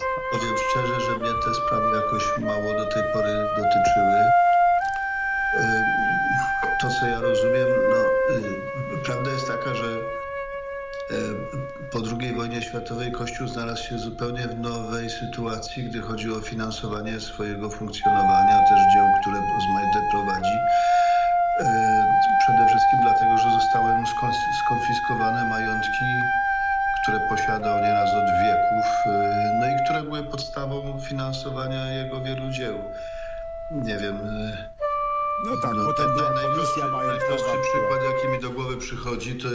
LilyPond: \new Staff \with { instrumentName = "flute" } { \time 4/4 \tempo 4 = 50 c''4 d''4 dis''4 f''4 | g''2 c''4 cis''4~ | cis''2 f''2~ | f''2. g''4 |
gis''4 f''4 g''2 | gis''4 g''2 f''4~ | f''4 e''2.~ | e''4 d''2 c''4 | }